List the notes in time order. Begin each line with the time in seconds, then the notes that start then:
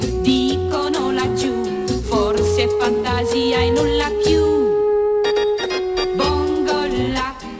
0.00 F#4
2.04 G#4
3.08 A#4
4.06 G#4
5.59 F#4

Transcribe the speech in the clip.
dicono laggiù, forse è fantasia e nulla più. Bongo la,